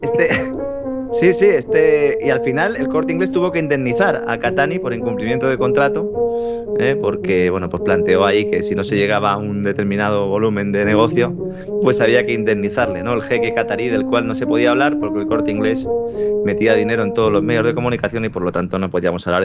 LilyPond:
\new Staff \with { instrumentName = "tuba" } { \time 4/4 \tempo 4 = 108 ais8 c'8 cis'8 c'8 ais4 a4 | ais4 c'4 cis'4 ais4 | fis4 b8 ais8 gis4 ais4 | gis4 fis4 gis2 |
cis2.~ cis8 dis8 | f8 fis8 gis2 cis'4 | ais4 c'4 d'4 dis'8 d'8 | c'8 ais8 gis4 ais4 dis4 | }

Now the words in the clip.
Este... Sí, sí, este. Y al final el corte inglés tuvo que indemnizar a Catani por incumplimiento de contrato. ¿Eh? porque bueno, pues planteó ahí que si no se llegaba a un determinado volumen de negocio, pues había que indemnizarle, ¿no? El jeque catarí del cual no se podía hablar porque el corte inglés metía dinero en todos los medios de comunicación y por lo tanto no podíamos hablar